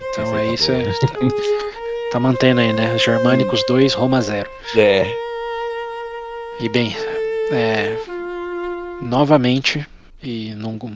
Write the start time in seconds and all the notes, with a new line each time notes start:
0.00 C5
0.60 A#4
1.14 G#4
1.74 A#4
2.31 C5
4.62 A#4
6.91 A4
8.06 F4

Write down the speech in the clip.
Então Receita é isso, é, tá, tá mantendo aí, né? Germânicos 2, Roma 0. É. E bem, é, novamente, e num